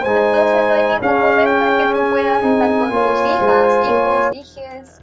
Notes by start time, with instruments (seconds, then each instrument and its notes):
0.00 tuba G#3, trombone D#4, horn C5, trumpet G#5
0.98 tuba C#4, trombone C#4, horn G#4, trumpet F5
1.45 trumpet G5
1.93 trumpet G#5
2.41 tuba C4, trombone D#4
2.89 tuba A#3, trombone F4, horn C#5
3.38 tuba G#3, horn C5
3.85 tuba A#3, horn C#5